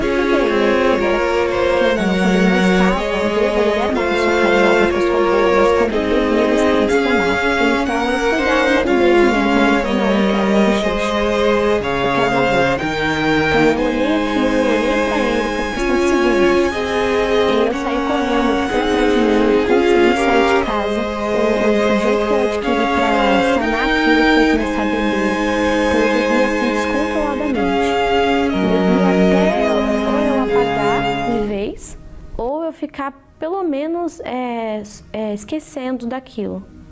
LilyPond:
<<
  \new Staff \with { instrumentName = "violin" } { \time 4/4 \tempo 4 = 61 cis''2 fis''4 dis''4 | f''4 cis''4 dis''4 f''4 | fis''4 f''4 dis''2 | f''4 g''4 gis''2~ |
gis''2 fis''2 | f''4 dis''2 f''4 | g''4 gis''2. | f''4 dis''2 f''4 | }
  \new Staff \with { instrumentName = "violin" } { \time 4/4 gis'4 ais'8 c''8 cis''2 | c''4 ais'4 gis'2 | ais'8 c''8 cis''2 c''4 | cis''8 c''8 ais'4 c''2 |
cis''4 dis''4 cis''4 gis'4~ | gis'8 ais'8 c''2 cis''8 c''8 | ais'4 c''2. | gis'4 ais'4 gis'2 | }
  \new Staff \with { instrumentName = "viola" } { \time 4/4 f'2 ais'4 gis'4 | f'2 dis'4 cis'4~ | cis'8 dis'8 f'8 cis'8 ais'4 gis'4~ | gis'4 dis'2. |
f'4 gis'4 cis'4 dis'4 | f'8 g'8 gis'2. | dis'1 | cis'2 c'4 gis4 | }
  \new Staff \with { instrumentName = "cello" } { \time 4/4 cis'8 c'8 ais4 fis4 gis4 | a4 ais4 c'4 cis'4 | ais4 gis4 g4 gis4 | cis4 dis4 gis2 |
cis'4 c'4 ais4 c'4 | cis'4 gis2 cis'4 | dis'4 gis2. | cis'4 fis4 gis4 cis4 | }
>>